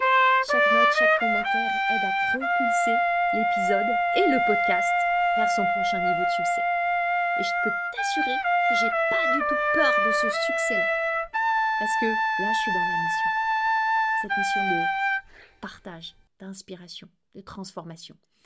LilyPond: \new Staff \with { instrumentName = "trumpet" } { \time 4/4 \tempo 4 = 126 c''4 d''4 dis''8 f''8 g''4~ | g''4 f''2.~ | f''1~ | f''1~ |
f''8. g''4 f''4 e''4 d''16~ | d''4.~ d''16 e''2 a''16~ | a''1~ | a''2 g''2 | }